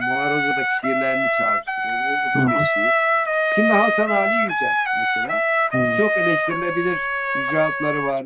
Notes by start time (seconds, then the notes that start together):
0.00 F#5
0.82 E5
1.66 F#5
2.47 E5
3.25 D#5
4.07 E5
4.49 G#5
4.86 F#5
5.28 E5
5.71 D#5
6.49 C#5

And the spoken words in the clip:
Mona Rosa'daki şiirlerini çağrıştırıyor. O uzun Hı hı. bir şiir. Şimdi Hasan Ali Yücel mesela Hmm. çok eleştirilebilir icraatları var,